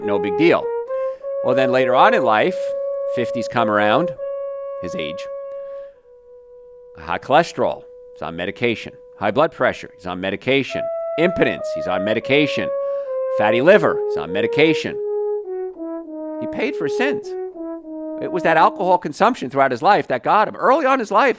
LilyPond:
\new Staff \with { instrumentName = "horn" } { \time 4/4 \tempo 4 = 101 gis'4 ais'8 c''8 cis''4 c''4 | cis''2 c''4 cis''4~ | cis''2 b'2~ | b'1~ |
b'2 e''4. dis''8~ | dis''8 cis''4. c''4 gis'4 | ais'4 gis'4 fis'8 e'8 dis'4 | gis'4 fis'8 e'8 dis'2 | }